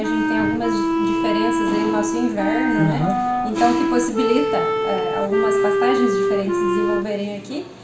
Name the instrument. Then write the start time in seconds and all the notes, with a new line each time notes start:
clarinet
0.00 D#4
0.59 E4
2.35 D#4
2.95 B3
3.51 E4
4.13 A4
5.29 G4
6.44 F4